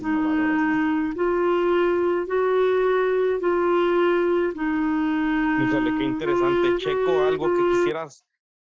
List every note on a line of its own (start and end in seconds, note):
0.00 1.13 D#4
1.15 2.26 F4
2.26 3.40 F#4
3.40 4.53 F4
4.54 6.23 D#4
6.23 6.79 F4
6.80 7.36 F#4
7.40 7.91 F4